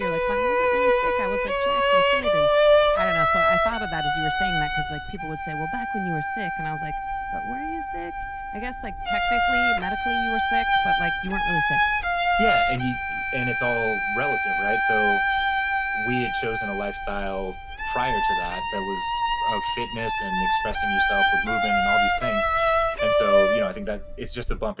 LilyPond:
\new Staff \with { instrumentName = "violin" } { \time 4/4 \tempo 4 = 81 b'2 cis''4 d''4 | e''4 fis''2 g''4~ | g''1~ | g''16 f''4 g''2 gis''8.~ |
gis''16 f''4 g''2~ g''8.~ | g''1 | a''4 ais''2 a''4 | g''4 f''4 e''4 d''4 | }